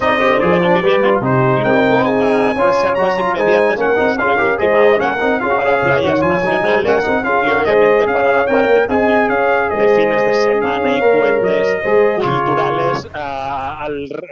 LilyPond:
<<
  \new Staff \with { instrumentName = "trumpet" } { \time 4/4 \tempo 4 = 147 dis''4 d''2 c''4 | g''4 gis''2~ gis''16 ais''8.~ | ais''16 gis''4 fis''4 f''4 dis''8.~ | dis''16 fis''4 f''4. fis''8 gis''8.~ |
gis''8. fis''4 f''4 dis''4 f''16~ | f''8. g''4 gis''4 f''4 dis''16~ | dis''2 f''2 | dis''2 cis''2 | }
  \new Staff \with { instrumentName = "horn" } { \time 4/4 d''8 c''4. b'4 g'4 | ais'4 gis'4~ gis'16 cis''4.~ cis''16~ | cis''16 c''4 ais'4 gis'8 ais'8 c''8.~ | c''16 ais'4 gis'8 cis''2~ cis''16~ |
cis''16 c''8 ais'4 gis'8 ais'8 c''4 cis''16~ | cis''4.~ cis''16 dis''4 cis''4 c''16~ | c''2 cis''2~ | cis''4 c''4 gis'2 | }
  \new Staff \with { instrumentName = "trombone" } { \time 4/4 dis'8 g'8 gis'8 d'8 g'8 f'8 dis'4~ | dis'2~ dis'16 f'4 fis'8 f'16~ | f'16 dis'4 cis'8 dis'8 f'8 g'8 gis'8.~ | gis'16 cis'8 dis'8 f'16 fis'16 gis'4 fis'8 f'8 dis'16~ |
dis'8. cis'8 dis'8 f'8 fis'8 gis'4~ gis'16~ | gis'8. ais'4 gis'2~ gis'16~ | gis'2. ais'4~ | ais'4 gis'4 f'2 | }
  \new Staff \with { instrumentName = "tuba" } { \time 4/4 c'4 f4 g4 c4 | c'2~ c'16 cis'4 fis8.~ | fis16 gis4 ais8 c'8 cis'4 gis8.~ | gis16 ais8 c'8 cis'4 cis8 dis8 f8 fis16~ |
fis16 gis8 ais8 c'8 cis'4 gis4 cis'16~ | cis'8. c'8 ais8 c'4 cis'4 gis16~ | gis2 cis'8 c'8 ais8 gis8 | fis4 gis4 cis2 | }
>>